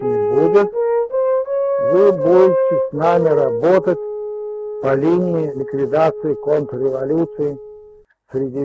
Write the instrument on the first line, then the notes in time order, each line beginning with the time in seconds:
horn
0.00 G#4
0.73 A#4
1.09 C5
1.45 C#5
2.18 C5
2.93 A#4
3.66 G#4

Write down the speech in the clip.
не будет. Вы будете с нами работать по линии ликвидации контрреволюции среди